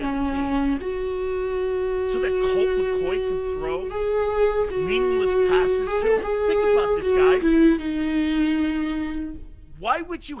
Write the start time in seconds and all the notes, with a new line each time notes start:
0.00 C#4
0.81 F#4
3.90 G#4
4.70 F#4
5.87 G#4
6.02 A4
6.23 G#4
7.01 F#4
7.41 E4
7.79 D#4